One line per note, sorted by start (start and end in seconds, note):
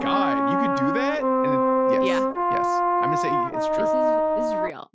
0.00 1.18 C#4
1.18 2.35 C4
2.35 3.52 F4
3.52 4.70 D#4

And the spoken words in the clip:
god, you could do that!" And it, yes, Yeah. yes, I'm gonna say it's true. This is this is real.